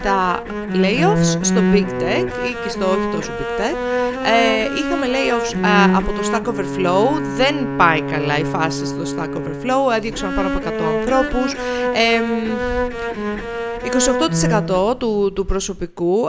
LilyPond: \new Staff \with { instrumentName = "cello" } { \time 4/4 \tempo 4 = 130 b8 ais8 gis8 fis8 e4 fis4 | b,4 b8 ais8 gis4 ais4 | b4 c'4 cis'4 ais4 | fis4 gis4 cis2~ |
cis1~ | cis2 cis'4 a4 | d'8 cis'8 b4 ais4 b4 | ais8 gis8 ais4 b4 e4 | }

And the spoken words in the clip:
τα layoffs στο Big Tech ή και στο όχι τόσο Big Tech. Ε, είχαμε layoffs από το Stack Overflow, δεν πάει καλά η φάση στο Stack Overflow, έδιωξαν πάνω από 100 ανθρώπους. 28% του, του προσωπικού